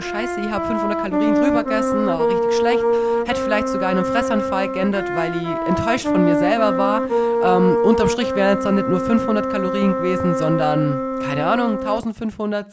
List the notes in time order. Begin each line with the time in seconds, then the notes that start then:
0.00 F4
0.53 E4
1.10 D4
1.64 C4
2.17 A#3
3.27 C4
4.91 F4
5.43 E4
6.03 D4
6.55 C4
7.09 A#3
8.18 C4